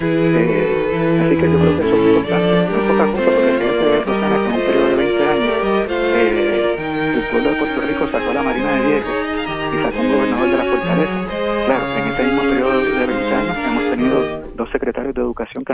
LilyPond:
<<
  \new Staff \with { instrumentName = "violin" } { \time 4/4 \tempo 4 = 133 b'1 | a'4 d''4 ais'4 c''4 | d''4 dis''2 d''4~ | d''8 dis''8 f''4 d''4 g''4~ |
g''2 gis''2 | ais''2 gis''2~ | gis''4 dis''4 f''2 | g''4 f''2 dis''4 | }
  \new Staff \with { instrumentName = "violin" } { \time 4/4 gis'4 a'2 gis'4 | e'4 a'4 g'4 f'4~ | f'4 ais'4 c''4 ais'4~ | ais'4 c''4 ais'2~ |
ais'2 gis'8 ais'8 c''4 | cis''8 dis''16 f''16 dis''8 ais'8 c''4 cis''4~ | cis''4 c''4 cis''4 gis'4 | g'4 c''4 ais'8 gis'8 g'4 | }
  \new Staff \with { instrumentName = "viola" } { \time 4/4 e'4 fis'4 e'4. d'8 | cis'4 d'2 c'4 | ais4 g'4 f'2 | g'4 f'2 dis'4~ |
dis'2. gis'4~ | gis'4 g'4 dis'4 f'8 fis'8 | gis'2. cis'4 | dis'2 d'4 ais4 | }
  \new Staff \with { instrumentName = "cello" } { \time 4/4 e4. dis8 e4 e,4 | a,4 f4 g4 a4 | ais8 a8 g4 a4 ais4 | a8 g8 a4 ais4 dis4 |
dis'4 cis'4 c'8 ais8 gis4 | dis'4 dis4 gis4 cis'4 | f8 fis8 gis4 cis4 cis'4 | c'8 ais8 gis4 ais4 dis4 | }
>>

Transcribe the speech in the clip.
Eh, así que yo creo que eso es importante. No es poca cosa, porque fíjate, Rosana, que en un periodo de 20 años, eh, el pueblo de Puerto Rico sacó a la Marina de Vieques y sacó un gobernador de la Fortaleza. Claro, en ese mismo periodo de 20 años hemos tenido dos secretarios de educación que